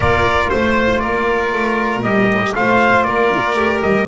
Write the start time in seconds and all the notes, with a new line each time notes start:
0.00 A#3 F4 A#4 D5
0.49 A3 C5
0.99 A#3 A#4 D5
1.52 A3
2.02 G3 G4 D#5
2.55 A3 F4 C5 F5
3.03 A#3 A#4 D5
3.55 A3 G4
3.82 G3 D#5